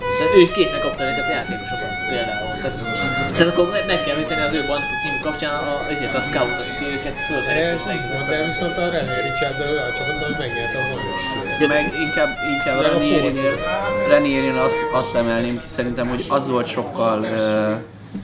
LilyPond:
\new Staff \with { instrumentName = "violin" } { \time 4/4 \tempo 4 = 126 b'4 dis''4 f''4 fis''4~ | fis''2 f''4 dis''4~ | dis''4 f''8 fis''8 gis''4 fis''4~ | fis''2. gis''4 |
fis''2. f''4 | fis''2 gis''4 ais''4 | gis''4 fis''4 f''4 dis''4 | cis''8 dis''8 c''4 ais'2 | }